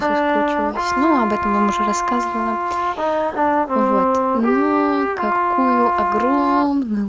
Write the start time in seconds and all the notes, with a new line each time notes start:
0.00 D4
0.76 F4
2.96 D#4
3.35 D4
3.68 C4
4.44 G4
5.18 F4